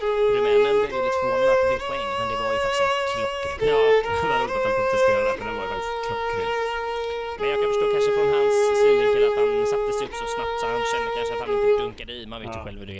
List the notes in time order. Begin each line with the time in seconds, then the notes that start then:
0.00 G#4
0.90 C5
1.79 C#5
3.59 A4
4.03 A#4
4.47 C5
5.40 A#4
7.38 G#4
10.11 A#4
11.45 G#4